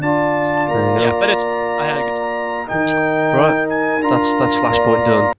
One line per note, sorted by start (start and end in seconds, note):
0.00 0.67 D4
0.00 2.66 F4
0.00 2.67 D5
0.00 0.67 A5
0.67 2.67 A#3
0.67 2.67 A#5
2.66 3.36 D#3
2.66 4.00 D#4
2.66 4.68 A#4
2.66 3.68 G5
3.36 4.00 D#4
3.69 4.02 G#5
4.00 4.67 D4
4.00 5.33 F4
4.00 5.33 A#5
4.68 5.33 A#3
4.68 5.33 D5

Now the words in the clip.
So There you go. yeah, but it's fun. I had a good time. Right. That's that's Flashpoint done.